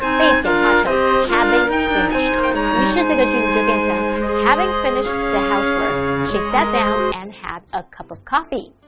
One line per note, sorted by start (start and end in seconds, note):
0.00 0.43 C4
0.00 0.42 D#4
0.00 0.42 C5
0.00 0.44 G#5
0.42 0.85 D4
0.42 0.84 F4
0.42 0.84 A#4
0.42 0.86 F5
0.84 1.27 C4
0.84 1.25 G4
0.84 1.26 C5
0.84 1.28 D#5
1.25 1.68 D4
1.25 1.67 F4
1.25 2.12 A#4
1.25 1.70 F5
1.67 4.19 D#4
1.67 1.89 D#4
1.67 2.10 G5
1.89 2.10 D4
2.10 2.33 C4
2.10 2.54 C5
2.10 2.41 G#5
2.34 2.53 A#3
2.42 2.53 G5
2.53 2.74 G#3
2.53 2.96 C#5
2.53 2.93 A#5
2.76 2.95 G3
2.93 5.05 G#3
2.93 5.05 C5
2.93 4.19 G#5
4.21 6.95 G#4
4.21 5.03 D#5
5.03 5.89 C#4
5.03 6.51 C#5
5.03 6.29 F5
5.89 6.29 C#3
6.29 7.12 G#3
6.29 7.12 D#5
6.51 6.72 A#4
6.72 7.12 C5
6.95 7.12 F#4